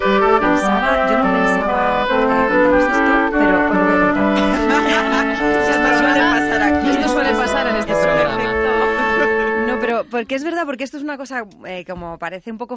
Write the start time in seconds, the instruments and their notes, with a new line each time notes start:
0.00 bassoon G3, clarinet G4, oboe B4, flute D5
0.20 bassoon A3, oboe A4
0.40 bassoon B3, clarinet D4, oboe G4
0.61 bassoon G3, clarinet B3
0.83 clarinet C4, bassoon C4, flute E5
1.22 bassoon F#3, oboe A4, flute D5
1.64 bassoon G#3, clarinet B3, oboe B4
2.07 bassoon A3, clarinet C4, flute C5
2.28 oboe A4
2.47 bassoon B3, clarinet D4, flute B4
2.70 oboe G4
2.87 bassoon C#4, clarinet E4, flute A4
3.31 bassoon D4, clarinet D4, oboe F#4
3.71 bassoon F#3, oboe A4, flute D5
4.12 bassoon G3, oboe B4, flute E5
4.56 bassoon A3, oboe A4
4.97 clarinet C#4
5.37 bassoon D3, clarinet D4, flute F#5
6.62 bassoon D4
6.82 bassoon C#4
7.02 bassoon B3, oboe B4
7.23 bassoon A3
7.43 bassoon G#3, clarinet E4, flute E5
7.86 bassoon E3, oboe G#4, flute D5
8.26 bassoon A3, oboe A4, flute C#5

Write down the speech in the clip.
pensaba, yo no pensaba eh, contaros esto, pero os lo voy a contar. esto, suele pasar aquí. Esto suele pasar en este programa. no, pero porque es verdad, porque esto es una cosa eh, como parece un poco